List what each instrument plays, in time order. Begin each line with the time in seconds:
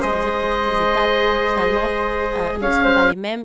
0.00 bassoon G#3, viola G#4, flute C5, oboe D#5
2.60 bassoon C#4, flute C#5, oboe F5
2.83 flute C5